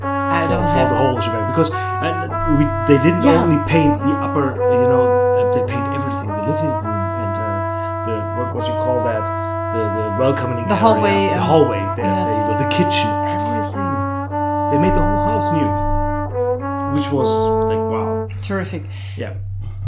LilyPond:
\new Staff \with { instrumentName = "trombone" } { \time 4/4 \tempo 4 = 105 cis'4 d'4 e'4 fis'4 | e'2~ e'8 d'8 cis'4 | b2 cis'4 dis'4 | e'2. dis'4 |
e'2. d'4 | e'4 d'2. | cis'4 d'2.~ | d'8 b8 cis'4 a2 | }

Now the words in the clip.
I for, don't for have. the whole shebang because uh, we they didn't Yeah. only paint the upper you know uh, they paint everything the living room and uh, the what what you call that the the welcoming The area, hallway, the um, hallway there, yes. there you go the kitchen everything they made the whole house new which was like wow Terrific. yeah